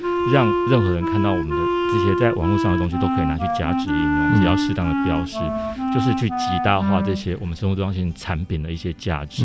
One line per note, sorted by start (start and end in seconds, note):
0.00 0.96 F4
0.98 1.46 E4
1.47 2.38 F4
2.38 2.86 E4
2.89 3.37 C4
3.37 3.61 A#3
3.62 3.84 C4
3.84 4.78 D4
4.78 5.26 C#4
5.31 5.75 A3
5.75 6.23 C4
6.26 6.73 B3
6.73 7.21 G3